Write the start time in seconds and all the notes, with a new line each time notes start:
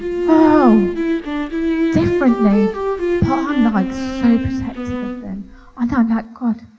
0.00 F4
0.95 E4
1.25 D4
1.51 E4
2.00 F4
2.27 G4
2.52 A4
2.74 G4
2.99 F4
3.22 E4
3.49 D4
3.72 C4
4.75 B3